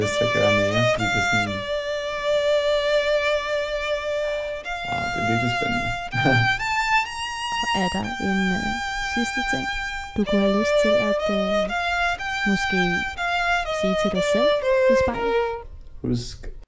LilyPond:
\new Staff \with { instrumentName = "violin" } { \time 4/4 \tempo 4 = 123 d''4. dis''8 f''4 d''4~ | d''1~ | d''4. f''2~ f''8~ | f''8 g''4 a''4 ais''4.~ |
ais''8 g''2.~ g''8~ | g''4 d''2 dis''4 | f''4 g''2 f''4 | dis''4 d''4 c''4 ais'4 | }